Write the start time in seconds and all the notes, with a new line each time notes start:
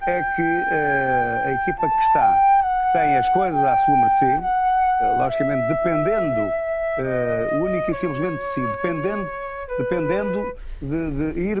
0.00 G5
1.77 A5
2.21 G5
2.61 F#5
3.51 G5
4.39 F#5
5.27 E5
7.03 D#5
7.91 C#5
9.67 B4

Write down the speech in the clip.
é que a equipa que está, que tem as coisas à sua mercê, logicamente dependendo única e simplesmente de si, dependendo, dependendo de, de ir